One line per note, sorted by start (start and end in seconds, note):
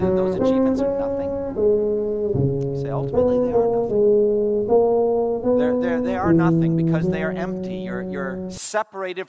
0.00 0.37 F#3
0.39 0.77 C4
0.77 1.55 C#4
1.56 2.34 G#3
2.34 3.12 C#3
3.13 3.51 B3
3.51 3.89 A#3
3.89 4.67 G#3
4.68 5.43 A#3
5.43 6.21 B3
6.24 7.01 E3
7.01 8.57 F#3